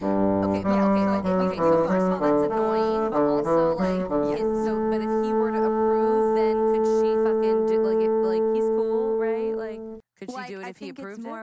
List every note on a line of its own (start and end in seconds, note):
0.00 0.63 G2
0.63 1.22 G3
1.22 1.54 F#3
1.56 1.87 E3
1.87 2.18 F#3
2.18 2.49 D3
2.49 3.11 A3
3.12 3.43 D3
3.43 3.74 E3
3.78 4.08 F#3
4.08 4.36 D3
4.36 9.98 A3